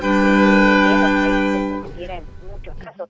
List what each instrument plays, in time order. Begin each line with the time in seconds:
0.00 double bass G3, clarinet D4, oboe B4, violin G5